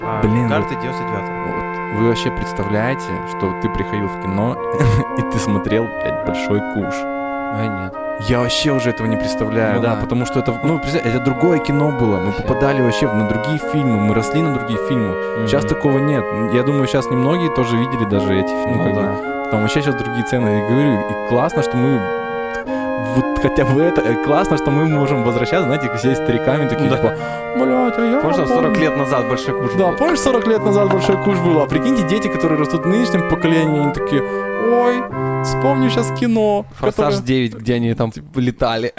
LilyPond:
<<
  \new Staff \with { instrumentName = "trumpet" } { \time 4/4 \tempo 4 = 53 c''1 | cis''4 dis''8 f''16 fis''16 f''4 dis''4~ | dis''4 f''4. fis''8 gis''8 fis''8 | f''4 dis''2 cis''4 |
dis''4 f''8 g''8 gis''4 g''4 | gis''4 g''4 f''4 g''4 | f''4 dis''4 d''4 c''4 | dis''4 d''8 dis''16 f''16 d''4 c''4 | }
  \new Staff \with { instrumentName = "saxophone" } { \time 4/4 a'1 | ais'4 gis'2.~ | gis'2 ais'4 c''4 | cis''2 c''4 ais'4 |
gis'2 c''4 cis''4 | c''4 ais'4 c''8 d''8 dis''4 | d''4 c''4 b'4 g'4 | c''4. b'16 a'16 b'4 g'4 | }
  \new Staff \with { instrumentName = "trombone" } { \time 4/4 f'1~ | f'4 dis'4 cis'4 dis'4~ | dis'4 cis'2 dis'4 | cis'4 ais'4 gis'4 f'4 |
dis'4 cis'4 dis'4 ais'4 | dis'8 f'8 g'4 gis'4 ais'4~ | ais'8 gis'8 g'2 dis'4 | g'4 gis'8 d'8 g'8 f'8 e'4 | }
  \new Staff \with { instrumentName = "tuba" } { \time 4/4 f1 | ais8 c'8 cis'8 c'8 cis'2 | c'4 cis'4 ais4 gis4 | ais8 gis8 g4 gis4 ais4 |
c'4 cis'4 gis4 ais4 | c'8 d'8 dis'4 gis4 dis4 | ais4 c'4 g4 c4 | c'4 f4 g4 c4 | }
>>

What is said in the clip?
А Блин, карты 99-го. Вот. Вы вообще представляете, что ты приходил в кино, и ты смотрел, блядь, «Большой куш». э, нет. Я вообще уже этого не представляю, Ну да, да. потому что это, ну, это другое кино было. Мы Вообще. попадали вообще на другие фильмы, мы росли на других фильмах. Сейчас Мгм. такого нет. Я думаю, сейчас немногие тоже видели даже эти фильмы. Ну, как бы, да. там вообще сейчас другие цены. И говорю, и классно, что мы вот хотя бы это, э, классно, что мы можем возвращаться, знаете, как сидеть стариками, такие Да. типа, блядь, а я Помнишь, там 40 помню». лет назад «Большой куш» Да, был? помнишь, 40 лет назад большой куш был, а прикиньте, дети, которые растут в нынешнем поколении, они такие, ой, вспомню сейчас кино. «Форсаж которое-» 9», где они там летали.